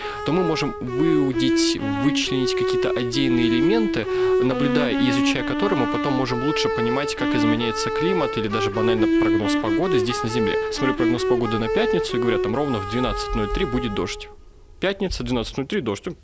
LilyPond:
\new Staff \with { instrumentName = "viola" } { \time 4/4 \tempo 4 = 134 gis'2 fis'4 e'4 | cis'4 fis'2 e'4~ | e'4 fis'4 b4 cis'4 | d'2 a'2 |
d'4 a'2 g'8 fis'8 | e'4 d'8 e'8 fis'8 gis'8 a'4 | d'8 e'8 fis'8 gis'8 a'4 fis'4 | gis'1 | }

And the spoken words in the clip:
то мы можем выудить, вычленить какие-то отдельные элементы, наблюдая и изучая которые, мы потом можем лучше понимать, как изменяется климат или даже банально прогноз погоды здесь на Земле. Смотрю прогноз погоды на пятницу и говорят, там ровно в 12.03 будет дождь. Пятница, 12.03, дождь.